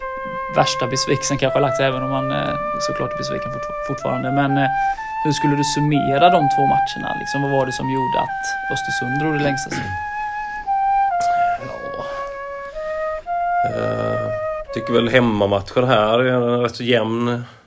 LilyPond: \new Staff \with { instrumentName = "flute" } { \time 4/4 \tempo 4 = 127 c''2. e''4 | d''1~ | d''8 e''8 f''8 g''4 a''4.~ | a''8 f''4 g''4 gis''4.~ |
gis''8 ais''4 g''2~ g''8~ | g''8 gis''2 g''4 f''8~ | f''8 cis''2~ cis''8 dis''4 | f''4 dis''2 cis''4 | }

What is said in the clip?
värsta besvikelsen kanske har lagt sig, även om man eh, såklart är besviken fort, fortfarande. Men hur skulle du summera de två matcherna? Liksom, vad var det som gjorde att Östersund drog det längsta strået? Ja. Eh, tycker väl hemmamatchen här är en rätt så jämn